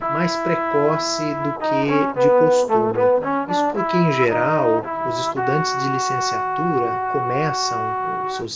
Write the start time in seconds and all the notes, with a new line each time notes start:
0.00 E4
1.60 D#4
1.88 C#4
2.15 B3
2.67 A3
2.95 B3
3.23 C#4
3.47 D4
3.75 E4
4.29 D#4
4.83 E4
5.36 F#4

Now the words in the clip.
mais precoce do que de costume. Isso porque, em geral, os estudantes de licenciatura começam os seus